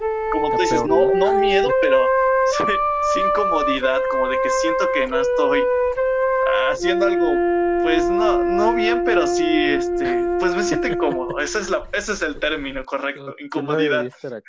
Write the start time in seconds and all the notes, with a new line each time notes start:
0.00 A4
0.86 G4
1.68 C5
2.52 D5
3.81 C5
5.10 B4
5.95 C5
6.77 F4